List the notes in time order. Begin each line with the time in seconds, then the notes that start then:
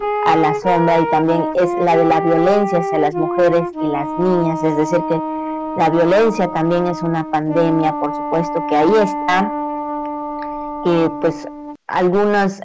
0.00 G#4
0.62 A#4
1.24 D#4
1.56 F4
1.87 G4
3.09 F4
3.70 D#4
7.43 D4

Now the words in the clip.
a la sombra y también es la de la violencia hacia las mujeres y las niñas, es decir, que la violencia también es una pandemia, por supuesto que ahí está, que pues algunas